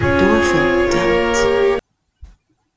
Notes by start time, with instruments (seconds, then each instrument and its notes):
0.00 double bass C#4, viola F4, oboe G#4, violin C#5
0.42 double bass C4
0.88 double bass A#3, oboe A#4
1.35 viola G4